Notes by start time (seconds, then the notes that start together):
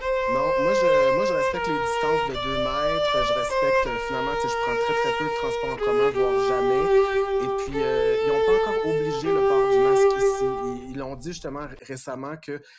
0.00 C5
1.53 A#4
2.34 D5
3.49 C5
3.85 A#4
5.78 G#4
6.14 G4
7.73 A4
9.23 G4